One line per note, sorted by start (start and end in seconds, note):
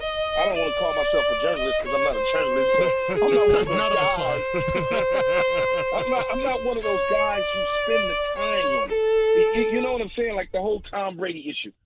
0.00 0.52 D#5
0.55 1.56 D5
1.56 1.82 D#5
1.85 2.11 C#5
2.12 3.14 C5
3.14 3.66 G#4
3.66 4.17 C#5
4.17 6.78 C5
6.82 7.32 C#5
7.32 8.35 D5
8.35 8.88 C#5
8.89 9.93 A4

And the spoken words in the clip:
I don't want to call myself a journalist because I'm not a journalist, but I'm not one of those None guys. Of I'm not. I'm not one of those guys who spend the time on it. You know what I'm saying? Like the whole Tom Brady issue.